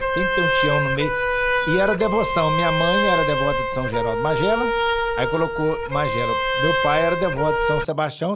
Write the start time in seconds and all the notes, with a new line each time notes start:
0.00 C5
0.98 B4
1.99 C5
3.92 A#4
5.90 C5
7.36 A#4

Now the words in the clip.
Tem que ter um tião no meio. E era devoção. Minha mãe era devota de São Geraldo Magela. Aí colocou Magela. Meu pai era devoto de São Sebastião,